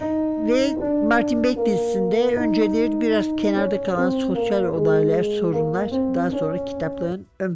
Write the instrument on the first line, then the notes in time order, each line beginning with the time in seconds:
tuba
0.00 D#4
0.80 D4
1.56 A#3
2.36 D#4
3.55 C#4
3.97 C4
4.34 A#3
4.75 G#3
5.53 A#3
5.91 C4
6.32 C#4